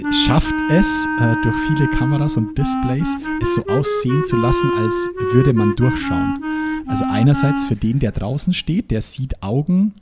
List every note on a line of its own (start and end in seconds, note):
0.00 0.40 D4
0.40 2.54 D#4
2.54 2.96 C4
2.96 3.18 C#4
3.21 3.40 D#4
3.40 3.61 F4
3.64 3.81 G4
3.81 4.03 G#4
4.06 4.27 F#4
4.28 5.13 F4
5.13 5.53 F#4
5.53 5.74 F4
5.77 5.99 D#4
5.99 6.38 C#4
6.38 6.81 D#4
6.84 7.27 C4
7.28 7.71 C#4